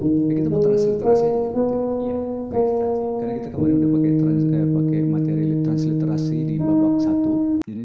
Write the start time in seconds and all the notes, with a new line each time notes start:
0.00 D#3
0.50 G#3
1.03 A#3
1.54 B3
2.52 A#3
3.57 D#3
6.59 D#4